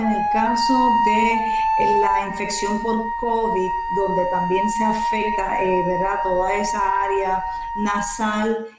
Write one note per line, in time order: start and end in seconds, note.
0.00 0.43 G#5
0.43 1.32 A#5
1.32 2.21 A5
2.21 8.48 A#5